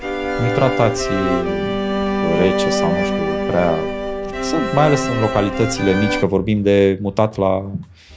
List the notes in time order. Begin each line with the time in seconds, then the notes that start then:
0.00 B3 D4 G4 F5
0.95 C4 E5
1.44 G3 B3 D5
4.32 C4 E5
5.53 F5
5.75 B3 D4 G5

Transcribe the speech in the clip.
Nu-i tratați rece sau nu știu, prea... Sunt mai ales în localitățile mici, că vorbim de mutat la...